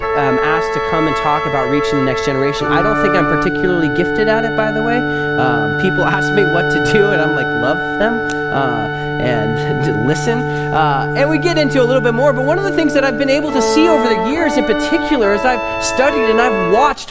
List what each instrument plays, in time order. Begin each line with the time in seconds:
0.00 tuba A3, trombone A4, flute C#5, oboe E5
2.60 tuba D3, flute D5, oboe F#5
3.48 trombone D4, flute A4
12.61 tuba D4
13.47 trombone A3, tuba C#4, oboe E5
14.34 tuba D4, trombone D4, oboe F#5
15.21 tuba C#4, trombone E4, oboe A5
16.07 tuba A3, flute C#5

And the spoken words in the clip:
um, asked to come and talk about reaching the next generation. I don't think I'm particularly gifted at it, by the way. Um, people ask me what to do, and I'm like, love them uh, and listen. Uh, and we get into a little bit more, but one of the things that I've been able to see over the years in particular, as I've studied and I've watched